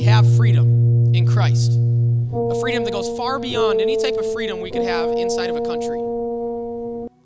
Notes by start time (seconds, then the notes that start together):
0.00 A#2
2.32 A#3
3.52 A3
4.73 A#3